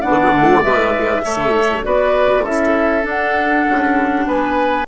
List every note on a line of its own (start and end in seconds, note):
0.00 0.34 B3
0.00 0.62 D4
0.00 1.21 D5
0.00 0.62 F#5
0.36 0.62 A3
0.62 1.22 G#3
0.62 1.23 B4
0.62 1.83 E5
1.24 1.84 A3
1.24 1.83 A4
1.24 1.85 C#5
1.83 2.44 B3
1.83 2.43 F#4
1.83 2.43 B4
1.83 2.44 D5
2.43 3.04 C#4
2.43 3.02 E4
2.43 4.25 A4
2.43 3.05 E5
3.02 4.84 D4
3.02 3.65 D4
3.08 4.28 F#5
3.69 4.26 C#4
4.26 4.84 B3
4.26 4.84 B4
4.26 4.84 G#5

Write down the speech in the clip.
little bit more going on behind the scenes than he wants to let everyone believe.